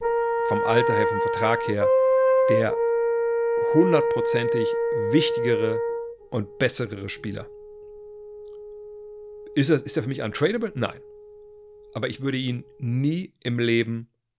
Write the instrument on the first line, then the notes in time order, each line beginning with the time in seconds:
horn
0.01 A#4
1.78 C5
2.67 A#4
6.18 G#4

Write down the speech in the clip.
vom Alter her, vom Vertrag her, der hundertprozentig wichtigere und bessere Spieler. Ist er, ist er für mich untradable? Nein. Aber ich würde ihn nie im Leben